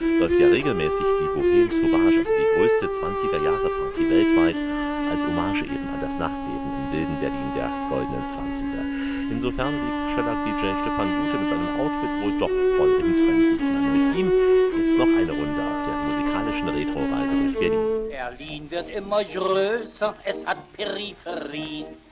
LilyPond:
\new Staff \with { instrumentName = "viola" } { \time 4/4 \tempo 4 = 106 e'8 f'8 g'4. f'8 e'4 | a'4 g'2 e'4 | d'2 cis'2~ | cis'1~ |
cis'4 d'2.~ | d'2 fis'4 e'4 | cis'4 fis'4 e'4 d'4~ | d'2 cis'4 a4 | }